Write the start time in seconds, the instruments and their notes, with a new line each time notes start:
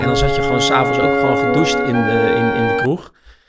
0.00 tuba C#3, trombone C#4, horn G#4, trumpet F5
0.99 tuba C#4
1.45 tuba B3
1.92 tuba A#3, horn A#4, trumpet G5